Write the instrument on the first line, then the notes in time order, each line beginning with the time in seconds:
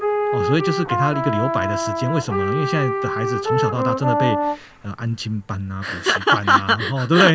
trombone
0.00 G#4
0.58 G4
0.88 F4
1.12 E4
2.31 G4
3.44 A4
3.73 C4
4.01 D4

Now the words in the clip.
哦，所以就是给他一个留白的时间，为什么呢？因为现在的孩子从小到大真的被呃安亲班啊、 补习班啊，哦，对不对？